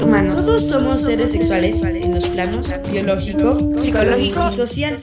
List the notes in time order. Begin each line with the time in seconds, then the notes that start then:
0.00 D4
1.34 E4
2.00 F4
2.65 C#4
3.32 D4
3.98 G3